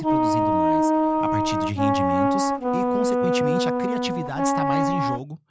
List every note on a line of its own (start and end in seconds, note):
0.00 1.71 D#4
1.72 2.58 C#4
2.58 4.30 B3
4.32 5.18 C#4